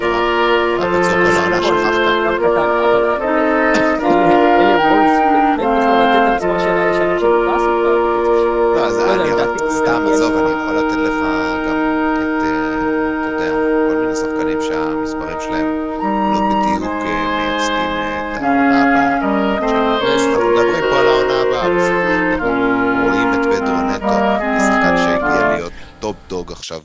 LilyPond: <<
  \new Staff \with { instrumentName = "flute" } { \time 4/4 \tempo 4 = 75 d''4 c''2 d''4 | dis''4 f''4 g''4 f''4 | dis''4 d''2. | g''1~ |
g''1 | ais''4 gis''2 f''4 | dis''4 cis''4 c''2 | ais'2 dis''4 d''4 | }
  \new Staff \with { instrumentName = "oboe" } { \time 4/4 ais'4 a'4 c''4 ais'4 | a'4 ais'2 c''4 | a'4 ais'2.~ | ais'1~ |
ais'1~ | ais'4 c''2 gis'4 | ais'8 c''4 ais'4. a'4 | f'2 ais'8 gis'4 f'8 | }
  \new Staff \with { instrumentName = "clarinet" } { \time 4/4 f'1 | dis'4 f'4 dis'8 d'8 c'4 | f'1 | dis'1~ |
dis'1~ | dis'2. cis'4~ | cis'8 c'8 cis'8 f'8 fis'4 f'8 dis'8 | cis'4. c'8 ais8 c'4 b16 a16 | }
  \new Staff \with { instrumentName = "bassoon" } { \time 4/4 ais4 f4 a4 ais4 | c'4 d'4 dis'4 a4 | f4 ais2. | dis2 dis'2 |
dis2. dis'4 | g4 gis2 cis'4 | g8 a8 ais4 dis4 f4 | ais,4 ais8 gis8 g8 gis16 g16 f8 d8 | }
>>